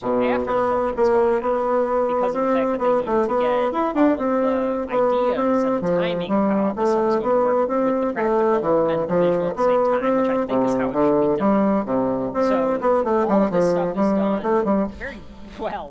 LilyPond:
\new Staff \with { instrumentName = "bassoon" } { \time 4/4 \tempo 4 = 129 b,4 b4 ais4 b4~ | b4 c'4 b8 a8 b4 | e'8 d'8 c'4. b4 c'8~ | c'8 f4 g4 a4 b8~ |
b8 c'4 a4 e4 f8~ | f8 b4 c'4 c4 d8~ | d8 g4 c4 c'4 b8 | a8 g8 f4 g4 a8 g8 | }